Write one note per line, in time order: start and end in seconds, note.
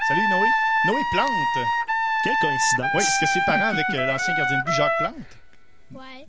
0.00 0.92 A5
0.92 1.85 A#5
1.87 2.80 A5
2.81 3.71 G5
3.71 3.94 F#5
3.96 4.18 E5
4.18 4.64 F#5
4.66 5.12 E5